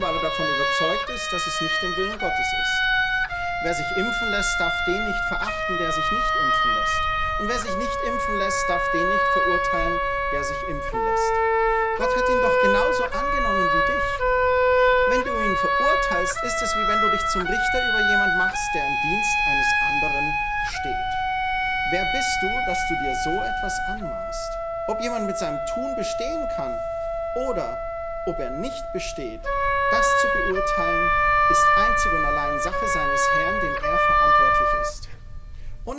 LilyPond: \new Staff \with { instrumentName = "oboe" } { \time 4/4 \tempo 4 = 55 cis''4 dis''4 fis''4 f''4~ | f''4 dis''2 cis''4~ | cis''2 a'4 b'4 | cis''4 b'4 cis''4 e''4 |
fis''4 gis''2 fis''4~ | fis''2 e''2~ | e''2. cis''4 | d''2 cis''4 d''4 | }